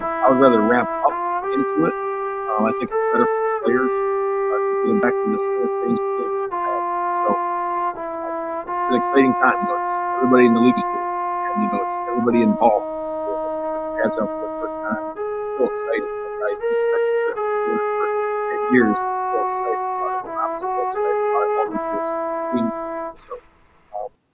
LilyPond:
\new Staff \with { instrumentName = "trombone" } { \time 4/4 \tempo 4 = 83 e'4. f'8 g'2 | a'4 g'2.~ | g'4 f'2 e'4 | f'1~ |
f'4 dis'2.~ | dis'4 gis'2 ais'4 | gis'2 fis'2 | e'8 fis'8 gis'4 e'2 | }